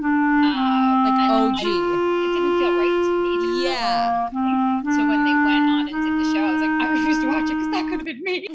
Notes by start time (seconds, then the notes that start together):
0.00 D4
0.53 C4
1.61 F4
3.76 A#3
4.31 C4
4.82 D4
5.89 D#4